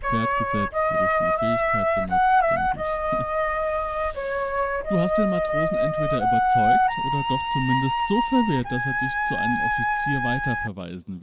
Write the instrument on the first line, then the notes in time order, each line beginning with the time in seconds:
flute
0.02 C#5
0.72 D#5
1.37 E5
2.09 F#5
2.41 E5
2.56 F#5
2.76 D#5
4.14 C#5
4.83 D#5
6.19 F#5
6.88 A#5
8.64 G#5